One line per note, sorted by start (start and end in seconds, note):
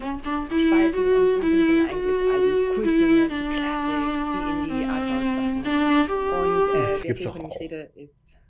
0.00 0.20 C#4
0.25 0.48 D4
0.50 0.93 E4
0.93 1.40 F#4
1.42 1.89 E4
1.89 2.83 F#4
2.83 3.29 E4
3.29 4.68 D4
4.68 5.62 C4
5.65 6.07 D4
6.07 7.01 G4